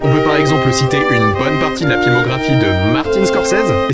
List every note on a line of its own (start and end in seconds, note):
0.00 0.44 D#4
0.00 1.78 G4
0.00 0.47 A#4
0.00 0.90 D#5
0.45 0.87 C4
0.45 0.91 C5
0.87 1.32 B3
0.87 1.33 D5
1.33 1.80 C4
1.33 1.79 C5
1.33 1.79 D#5
1.79 2.25 D4
1.79 2.24 F4
1.79 3.03 A#4
1.79 2.27 F5
2.27 3.03 D#4
2.27 3.05 D#4
2.27 3.03 G5
3.03 3.90 A3
3.03 3.90 C4
3.03 3.90 C5
3.03 3.49 F5
3.49 3.90 D#5